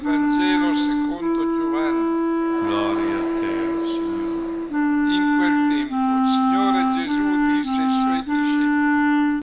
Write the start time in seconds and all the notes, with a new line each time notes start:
0.00 D4
1.17 E4
4.70 D4
5.88 C4
7.05 D4
7.63 C4
8.26 D4